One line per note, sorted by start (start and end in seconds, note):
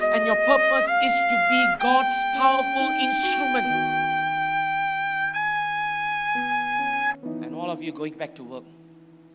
0.00 0.87 D#5
0.87 1.76 F5
1.79 5.33 G5
5.33 7.12 G#5